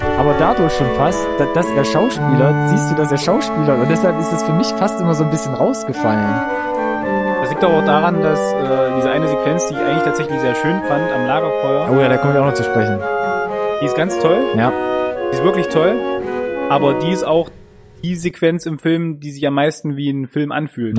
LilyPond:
<<
  \new Staff \with { instrumentName = "clarinet" } { \time 4/4 \tempo 4 = 111 d''2. cis''4 | fis''2 e''2~ | e''2. fis''4~ | fis''8 g''8 a''4 g''4 d''4 |
dis''2 f''4 g''4 | gis''4 dis''4 f''4 fis''4 | f''4 dis''4 cis''4 dis''4 | cis''2 b'2 | }
  \new Staff \with { instrumentName = "horn" } { \time 4/4 a'4 b'2 a'4~ | a'1~ | a'1 | b'4 c''4 ais'4 b'4 |
c''2 ais'2 | c''2 cis''2~ | cis''4 c''8 b'8 ais'8 gis'8 fis'4 | gis'4 fis'4. f'8 fis'4 | }
  \new Staff \with { instrumentName = "saxophone" } { \time 4/4 fis'2 e'2 | d'2 cis'2~ | cis'2. d'4~ | d'2. g'4~ |
g'4 gis'4 f'4 dis'4~ | dis'4 gis'2 fis'4 | gis'4. fis'8 f'4 dis'4 | f'4 cis'16 fis'16 cis'8 b8 cis'8 dis'4 | }
  \new Staff \with { instrumentName = "double bass" } { \time 4/4 d'8 cis'8 b8 a8 gis4 a4 | d2 a2~ | a2. d'8 cis'8 | b8 a8 g8 fis8 g2 |
c'2 d'4 dis'4 | gis2 cis'8 c'8 ais4 | gis8 fis8 gis4 ais4 b4~ | b4 ais4 gis4 fis4 | }
>>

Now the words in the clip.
aber dadurch schon fast, da, dass er Schauspieler, siehst du, dass er Schauspieler und deshalb ist es für mich fast immer so ein bisschen rausgefallen. Das liegt aber auch daran, dass äh, diese eine Sequenz, die ich eigentlich tatsächlich sehr schön fand, am Lagerfeuer, Oh ja, da komme ich auch noch zu sprechen. die ist ganz toll. Ja, Die ist wirklich toll. Aber die ist auch die Sequenz im Film, die sich am meisten wie ein Film anfühlt.